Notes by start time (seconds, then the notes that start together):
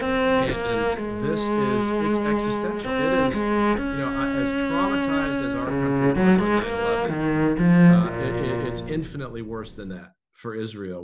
0.00 C4
0.50 A#3
0.97 G#3
2.84 C4
3.33 G#3
3.77 C#4
5.68 C#3
6.15 F#3
6.38 G#3
6.62 A#3
7.08 D#3
7.58 F3
8.03 A#2